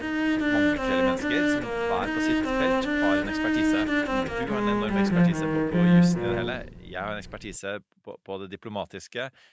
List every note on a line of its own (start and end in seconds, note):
0.00 0.39 D#4
0.39 0.77 D4
0.77 1.18 C4
1.21 1.62 D4
1.62 2.03 A#3
2.04 2.44 D#4
2.44 2.84 C4
2.84 3.25 D4
3.26 3.87 D#4
3.87 4.06 D4
4.06 4.26 C4
4.26 4.47 A#3
4.48 4.89 G#3
4.89 5.10 G3
5.10 5.31 F3
5.31 5.72 D#3
5.73 6.14 F3
6.14 6.55 A#2